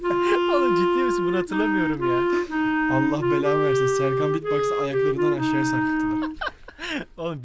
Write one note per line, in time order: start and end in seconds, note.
0.00 1.46 F4
1.47 1.96 D#4
1.97 2.46 F4
2.47 3.18 D#4
3.18 3.42 F4
3.42 4.39 G4
4.41 4.90 G#4
4.90 5.15 G4
5.15 5.35 F4
5.35 6.33 D#4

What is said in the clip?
Oğlum ciddi misin? Bunu hatırlamıyorum ya. Allah belamı versin. Serkan Beatbox'ı ayaklarından aşağıya sarkıttılar. Oğlum